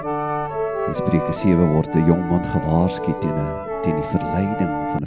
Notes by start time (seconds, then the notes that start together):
0.00 D3 A4 D5 F#5
0.48 A3 C#5 E5
0.70 G4
0.92 B3 F#4 B4 D5
1.35 C#4 E4 A4 E5
1.84 D4 F#5
2.51 C#4
2.75 B3 B4
2.96 A3
3.17 G3 E5
3.64 A3 C#4 A4
4.09 D3 D4 F5
4.58 D4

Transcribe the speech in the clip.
In Spreuke 7 word 'n jong man gewaarsku teen 'n teen die verleiding van 'n